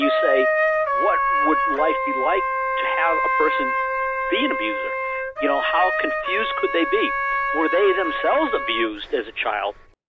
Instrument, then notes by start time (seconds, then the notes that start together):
trumpet
0.00 D#5
0.86 C#5
1.77 C5
5.35 D#5
6.24 C#5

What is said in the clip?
you say, "What would life be like to have a person be an abuser? You know, how confused could they be? Were they themselves abused as a child?